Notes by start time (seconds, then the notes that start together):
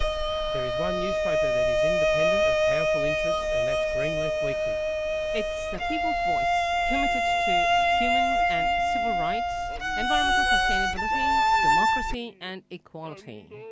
0.00 D#5
5.78 F5
9.79 F#5
10.97 A5